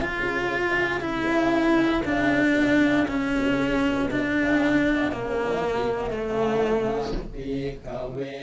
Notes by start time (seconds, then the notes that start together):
0.00 F4
1.00 E4
2.05 D4
3.07 C#4
4.10 D4
5.11 A#3
6.10 A3